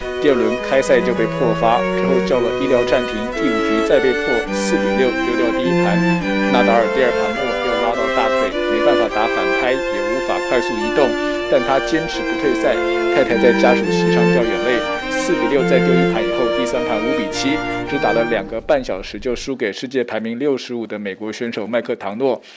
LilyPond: <<
  \new Staff \with { instrumentName = "violin" } { \time 4/4 \tempo 4 = 104 dis''2 cis''2 | dis''4.~ dis''16 e''4 fis''4 g''16~ | g''4.~ g''16 a''4 g''4 f''16~ | f''4.~ f''16 e''4 d''4 g''16~ |
g''8. a''2.~ a''16 | g''2 f''4 g''4 | a''4 g''2 f''4 | d''4 dis''4 f''4 g''4 | }
  \new Staff \with { instrumentName = "violin" } { \time 4/4 b'2. ais'4 | b'4.~ b'16 a'2 b'16~ | b'8. c''2 b'4 c''16~ | c''8. d''4 c''4 b'4 c''16~ |
c''2~ c''8. d''4~ d''16~ | d''4 c''2 ais'4 | a'4 d''4 c''8 ais'8 a'4 | ais'1 | }
  \new Staff \with { instrumentName = "viola" } { \time 4/4 fis'4 gis'2 fis'4~ | fis'4.~ fis'16 e'4 d'4~ d'16~ | d'8. e'4 f'8 e'8 d'4 a'16~ | a'8. g'2 f'4 g'16~ |
g'8. f'2.~ f'16~ | f'4 e'4 f'4 e'4 | f'4. dis'16 d'16 dis'4 f'4~ | f'4 dis'4 d'4 ais4 | }
  \new Staff \with { instrumentName = "cello" } { \time 4/4 b8 ais8 gis8 fis8 e4 fis4 | b,4 b8. cis'4 d'4 g16~ | g8. c'4 f4 g4 a16~ | a8. b4 c'4 d'4 e'16~ |
e'8. f'2 d'4 ais16~ | ais4. a4. g4 | f4 ais4 c'4 f4 | ais2 ais,4 dis4 | }
>>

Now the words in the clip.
第二轮开赛就被破发，之后叫了医疗暂停，第五局再被破四比六丢掉第一盘。纳达尔第二盘末又拉到大腿，没办法打反拍，也无法快速移动，但他坚持不退赛。太太在家属席上掉眼泪。四比六再丢一盘以后，第三盘五比七，只打了两个半小时就输给世界排名六十五的美国选手麦克唐诺。